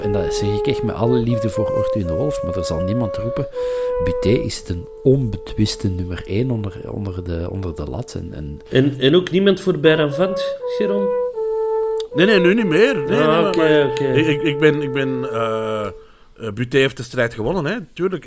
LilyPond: \new Staff \with { instrumentName = "horn" } { \time 4/4 \tempo 4 = 119 gis'2 a'8 cis''8 c''4 | cis''2. b'4~ | b'4 a'2.~ | a'1~ |
a'2.~ a'8 b'8 | cis''4 b'4. a'4. | b'4 a'2.~ | a'1 | }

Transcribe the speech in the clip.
En dat zeg ik echt met alle liefde voor Ortwin de Wolf, maar er zal niemand roepen... Buté is de onbetwiste nummer 1 onder, onder, de, onder de lat. En, en En, en ook niemand voor Bayern Vant, Geron? Nee, nee, nu niet meer. Nee, nee, Ah, oké, oké. Ik, ik, ik ben... Ik ben eh, eh, Buté heeft de strijd gewonnen, hè, tuurlijk.